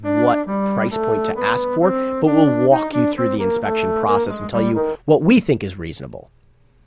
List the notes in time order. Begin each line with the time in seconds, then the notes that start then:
0.03 D4
0.46 G3
0.90 A3
1.35 B3
1.80 C4
2.25 D4
2.70 D#4
2.92 D4
3.17 C4
3.38 A#3
3.63 A3
4.06 A#3
4.27 G#3
4.52 G3
4.73 D#3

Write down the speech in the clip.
what price point to ask for, but we'll walk you through the inspection process and tell you what we think is reasonable.